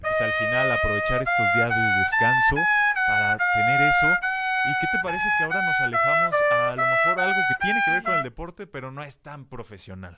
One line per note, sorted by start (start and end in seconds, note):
0.03 1.25 D#5
1.25 1.67 F5
1.69 2.11 F#5
2.11 2.54 A5
2.55 2.95 G#5
2.95 3.37 F#5
3.38 4.21 F5
4.21 5.06 F#5
5.06 5.49 G#5
5.49 5.92 F#5
5.92 6.31 E5
6.31 6.73 D5
6.77 7.17 E5
7.17 7.59 F#5
7.60 8.02 G5
8.04 8.25 E5